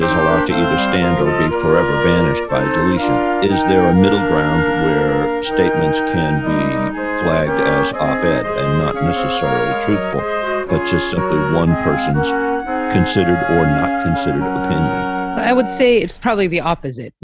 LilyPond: <<
  \new Staff \with { instrumentName = "flute" } { \time 4/4 \tempo 4 = 121 c''4 f''4. dis''8 d''4~ | d''4 c''4 f''4 g''4 | f''2. g''4~ | g''4 dis''4 c''4 cis''4 |
dis''2 f''2 | dis''4. cis''2 dis''8 | f''8 fis''2 f''4.~ | f''4 fis''2. | }
  \new Staff \with { instrumentName = "oboe" } { \time 4/4 g'4 c''4 ais'8 a'8 ais'4~ | ais'4 a'4 ais'2~ | ais'1~ | ais'2 gis'4 g'4 |
gis'4 c''4 cis''2~ | cis''8 c''4 gis'4 ais'4 gis'8~ | gis'8 fis'4 gis'2~ gis'8~ | gis'4 ais'2. | }
  \new Staff \with { instrumentName = "clarinet" } { \time 4/4 dis'8 d'8 c'4 f'2~ | f'4 dis'4 f'4 dis'4 | d'2. dis'4~ | dis'2. cis'4 |
c'8 dis'8 gis'2 ais'4~ | ais'8 gis'8 fis'8 f'4 fis'4 c'8~ | c'8 cis'4 dis'4 cis'4.~ | cis'1 | }
  \new Staff \with { instrumentName = "bassoon" } { \time 4/4 c'8 ais8 a8 g8 f4 ais4~ | ais4 c'4 d'4 dis'4 | ais2. dis4~ | dis4 g4 gis4 ais4 |
c'4 gis4 cis'8 c'8 ais8 gis8 | fis8 gis4 cis4 fis4 gis8~ | gis8 ais4 c'4 cis'4.~ | cis'8 cis8 fis2. | }
>>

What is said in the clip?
is allowed to either stand or be forever banished by deletion. Is there a middle ground where statements can be flagged as op ed and not necessarily truthful, but just simply one person's considered or not considered opinion? I would say it's probably the opposite.